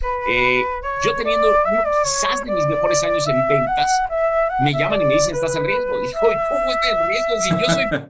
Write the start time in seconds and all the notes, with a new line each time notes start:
0.01 B4
0.82 C#5
1.24 D5
1.64 E5
1.84 D5
2.04 C#5
2.47 D5
3.26 E5
3.67 F#5
4.09 E5
4.49 F#5
4.72 E5
4.90 D5
5.32 B4
6.12 E5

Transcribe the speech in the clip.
Eh, yo teniendo uno quizás de mis mejores años en ventas, me llaman y me dicen, estás en riesgo. Dijo, ¿cómo estás en riesgo? Si yo soy,